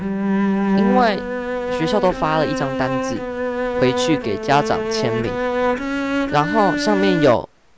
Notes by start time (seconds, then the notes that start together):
0.00 G3
1.03 B3
2.11 C4
3.16 B3
4.21 A3
5.24 B3
5.78 C#4
6.29 D4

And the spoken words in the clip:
因为学校都发了一张单子回去给家长签名，然后上面有。